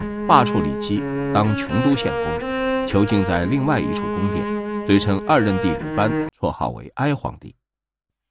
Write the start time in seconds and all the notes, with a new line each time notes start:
0.00 G#3
0.96 C#3
1.46 C#4
1.69 C4
1.92 A#3
2.40 C4
2.92 A#3
3.40 G#3
5.32 A#3
5.81 D#3